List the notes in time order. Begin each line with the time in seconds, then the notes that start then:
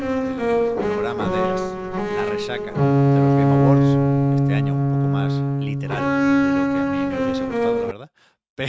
0.00 C4
0.37 A#3
0.80 G#3
1.22 F#3
1.97 G#3
2.76 C#3
5.94 C#4
7.11 C4
7.50 A#3